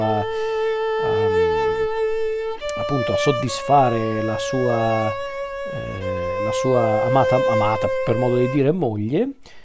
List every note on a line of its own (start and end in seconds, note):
0.00 2.57 A4
2.60 3.46 D5
3.46 6.01 C#5
6.01 8.58 C5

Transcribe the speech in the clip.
a, a, mm, appunto a soddisfare la sua, eh, la sua amata, amata, per modo di dire, moglie.